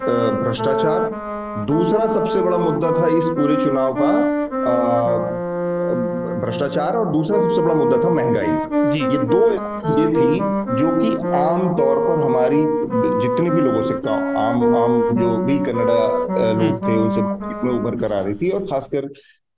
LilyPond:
\new Staff \with { instrumentName = "bassoon" } { \time 4/4 \tempo 4 = 107 c'4 a4 gis4 a4~ | a4 b4 c'4 d'4 | c'4 f2.~ | f4 ais2 dis'8 d'8 |
c'8 ais8 gis8 a8 ais8 g8 c'4 | f4 ais2 b4 | c'4 cis'4 ais4 fis4 | b4 fis4 g4 gis4 | }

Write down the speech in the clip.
भ्रष्टाचार दूसरा सबसे बड़ा मुद्दा था इस पूरे चुनाव का भ्रष्टाचार और दूसरा सबसे बड़ा मुद्दा था महँगाई। जी। ये दो ये थी जो कि आम तौर पर हमारी जितने भी लोगों से आम आम जो भी कन्नड़ा लोग हम्म। थे उनसे बातचीत में उभर कर आ रही थी और खासकर